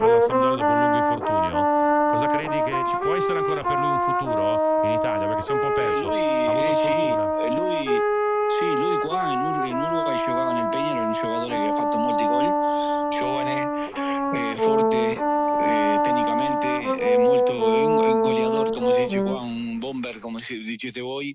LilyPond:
\new Staff \with { instrumentName = "trombone" } { \time 4/4 \tempo 4 = 99 ais8 c'8 d'4 dis'8 d'4. | dis'8 f'8 g'4 f'4 dis'4~ | dis'4 gis'4 dis'2~ | dis'4 gis'2 fis'4 |
e'2. d'4~ | d'2. cis'4 | a4 d'2~ d'8. c'16 | b4 a2 b8 g8 | }